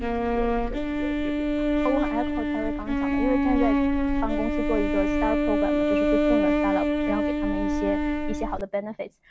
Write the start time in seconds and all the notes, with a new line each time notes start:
0.00 A#3
0.73 D4
2.85 C#4
4.27 D4